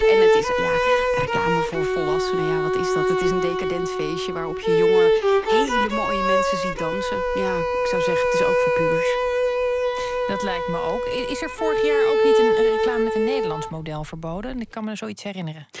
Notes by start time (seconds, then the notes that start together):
0.00 A4
0.42 B4
1.26 A#4
1.73 F#4
4.62 A4
5.21 G4
5.45 A4
5.67 B4
5.89 C#5
6.76 B4
11.56 A4